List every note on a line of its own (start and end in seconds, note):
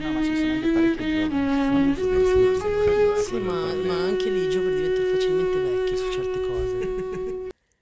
0.00 0.63 D#4
0.63 0.95 E4
1.00 1.30 D#4
1.30 1.95 C#4
1.97 2.60 F#4
2.60 3.25 G#4
3.27 7.51 F#4